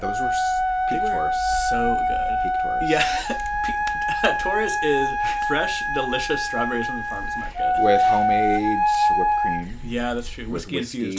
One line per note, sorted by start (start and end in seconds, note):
0.00 3.21 F#5
3.23 7.51 G#5
7.54 8.57 F#5
8.57 9.64 G#5